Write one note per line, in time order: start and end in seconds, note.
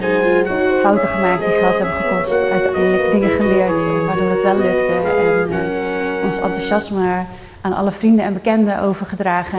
0.00 0.47 G#3
0.00 0.23 D#4
0.00 0.46 C5
0.00 0.44 G#5
0.23 0.45 F4
0.44 0.91 D#4
0.44 0.90 F#4
0.44 0.68 C#5
0.44 0.90 F#5
0.68 0.90 C5
0.90 1.37 C#4
0.90 2.26 G#4
0.90 1.36 C#5
0.90 1.40 E5
1.38 1.82 G#3
1.38 1.83 C5
1.38 1.82 D#5
1.82 2.03 C#4
1.82 2.75 C#5
1.82 2.28 E5
2.03 2.26 B3
2.26 2.73 A#3
2.26 3.18 F#4
2.26 2.73 F#5
2.73 2.98 B3
2.73 4.13 B4
2.73 3.19 D#5
2.98 3.21 A#3
3.21 3.44 G#3
3.21 3.40 E4
3.21 3.40 E5
3.40 3.67 F#3
3.40 3.63 F#4
3.40 3.63 D#5
3.66 4.13 E3
3.66 4.13 G#4
3.66 4.58 C#5
4.13 4.56 F#3
4.13 5.05 F#4
4.13 4.57 A#4
4.56 5.01 B3
4.56 5.49 B4
4.56 5.03 D#5
5.01 5.47 G#3
5.01 5.49 G#4
5.01 5.49 F5
5.49 6.87 F#3
5.49 6.87 C#4
5.49 6.88 A#4
5.49 6.88 F#5